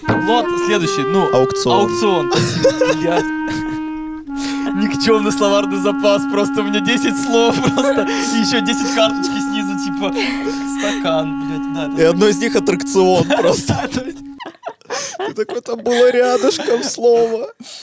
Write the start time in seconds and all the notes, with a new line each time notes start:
0.02 D#4
0.42 F4
0.82 G4
1.68 F4
2.53 D#4
4.24 C#4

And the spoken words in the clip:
Лот следующий, ну... Аукцион. Аукцион, спасибо, блядь. Никчемный словарный запас, просто у меня 10 слов просто, и еще 10 карточки снизу, типа, стакан, блядь, да, это И одно из них аттракцион просто. Ты такой, там было рядышком слово.